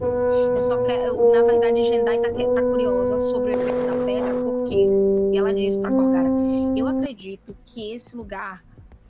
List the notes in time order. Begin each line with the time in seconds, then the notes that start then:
0.01 B3
1.16 A#3
2.35 B3
4.71 G3
5.87 C4